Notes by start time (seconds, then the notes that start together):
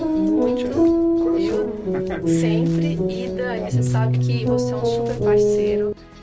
0.00 D#4
0.37 B3
0.76 E4
1.50 G#3
1.84 F#3
2.22 E3
2.97 F#3
3.71 B2
4.45 B3
4.80 A#3
5.20 G#3